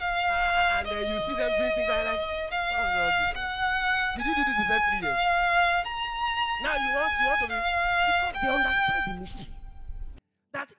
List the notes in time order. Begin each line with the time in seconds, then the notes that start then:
0.00 F5
0.84 D#5
2.50 F5
3.34 F#5
4.18 G#5
5.02 F5
5.84 A#5
6.67 G#5
7.48 F5
8.34 G5